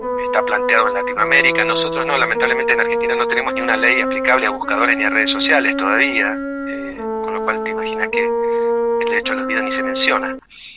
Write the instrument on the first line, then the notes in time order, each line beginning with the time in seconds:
bassoon
0.00 B3
1.16 E3
2.33 A#3
3.44 C4
4.62 C#4
6.97 A3
8.10 A#3
9.22 C4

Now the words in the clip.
está planteado en Latinoamérica. Nosotros no, lamentablemente en Argentina no tenemos ni una ley aplicable a buscadores ni a redes sociales todavía, eh, con lo cual te imaginas que el derecho al olvido ni se menciona.